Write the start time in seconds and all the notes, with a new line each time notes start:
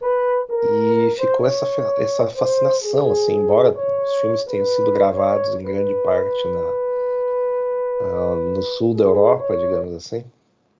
0.01 B4
0.49 A#4
1.18 C5
1.38 C#5
2.35 C5
2.81 G#4
3.74 C#5
4.47 B4
5.12 C#5
5.63 B4
8.93 G#4
9.37 C#5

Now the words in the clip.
E ficou essa, essa fascinação, assim, embora os filmes tenham sido gravados em grande parte na, uh, no sul da Europa, digamos assim,